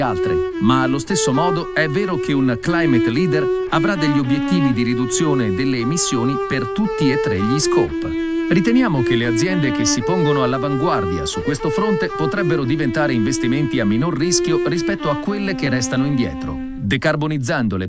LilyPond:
\new Staff \with { instrumentName = "viola" } { \time 4/4 \tempo 4 = 114 fis'4 e'4 a'8 g'8 fis'4~ | fis'4 e'4 fis'4 e'8 d'8 | cis'4 fis'2 g'4~ | g'4 a'4 g'8 f'8 e'4~ |
e'4 f'8 e'8 d'4 a'4 | g'4. a'16 ais'16 a'4 g'8 f'8 | e'2. f'4 | e'8 d'8 c'2. | }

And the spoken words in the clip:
altre, ma allo stesso modo è vero che un climate leader avrà degli obiettivi di riduzione delle emissioni per tutti e tre gli scope. Riteniamo che le aziende che si pongono all'avanguardia su questo fronte potrebbero diventare investimenti a minor rischio rispetto a quelle che restano indietro. Decarbonizzando le